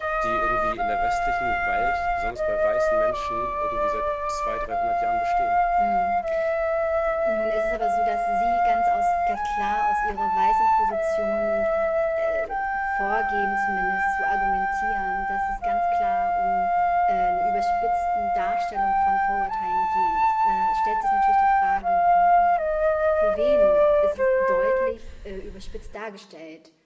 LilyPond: \new Staff \with { instrumentName = "flute" } { \time 4/4 \tempo 4 = 77 dis''4 f''2 dis''4 | d''2 f''2 | e''2 f''2 | gis''4 a''4 e''2 |
g''1 | f''1 | g''4 a''2 g''4 | f''4 dis''4 d''4 c''4 | }